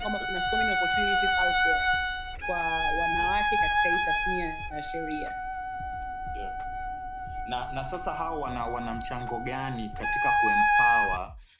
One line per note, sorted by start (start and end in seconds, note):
0.00 2.35 F#5
2.41 4.70 G#5
4.70 9.99 F#5
10.02 11.17 G#5